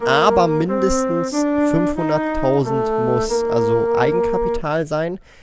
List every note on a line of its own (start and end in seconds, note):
0.00 0.64 A#3
0.68 1.31 C4
1.31 1.95 D4
1.95 2.61 D#4
2.64 3.28 A3
3.28 4.60 A#3